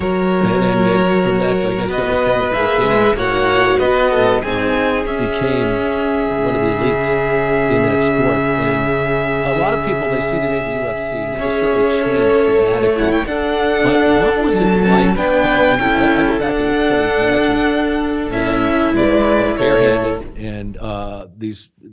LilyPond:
<<
  \new Staff \with { instrumentName = "violin" } { \time 4/4 \tempo 4 = 95 cis''2. dis''4 | e''4 fis''4 dis''4 gis''4 | e''1~ | e''1~ |
e''1~ | e''8 fis''16 g''16 fis''2 a''4 | g''2 fis''2~ | fis''4 e''4 d''4 cis''4 | }
  \new Staff \with { instrumentName = "violin" } { \time 4/4 ais'2. b'4~ | b'4 cis''4 b'8 a'8 gis'4~ | gis'1~ | gis'1~ |
gis'2 cis''2~ | cis''4 a'2. | b'4 a'2.~ | a'2 b'4 a'4 | }
  \new Staff \with { instrumentName = "viola" } { \time 4/4 fis'1 | gis'4 fis'2 dis'4 | cis'1~ | cis'1~ |
cis'2 gis'4 a'4~ | a'8 e'8 d'2~ d'8 cis'8 | d'4 e'4 d'2~ | d'4 e'2. | }
  \new Staff \with { instrumentName = "cello" } { \time 4/4 fis2. b4 | ais8 gis8 ais4 b4 c'4 | cis'2 cis2~ | cis1~ |
cis2 cis'2 | a4 d'2 fis4 | b4 cis'4 d'2~ | d'4 cis'4 gis4 a4 | }
>>